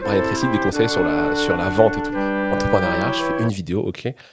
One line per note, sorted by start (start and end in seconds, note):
0.00 0.71 C3
0.00 0.70 E4
0.00 0.38 A4
0.00 0.70 C5
0.40 0.72 G4
0.70 2.11 D3
0.70 2.80 D4
0.70 2.12 F#4
0.70 2.11 A4
2.12 2.81 G3
2.12 3.49 G4
2.12 2.81 B4
2.81 3.15 F#3
2.81 3.49 E4
2.81 3.49 C#5
3.15 3.49 E3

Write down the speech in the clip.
Brian Tracy des conseils sur la sur la vente et tout. Entrepreneuriat je fais une vidéo ok.